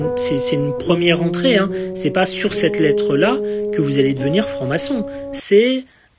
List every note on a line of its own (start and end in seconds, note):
0.00 0.83 B3
0.85 1.66 F3
1.66 2.49 F#3
2.50 4.16 G#3
4.18 5.40 C#4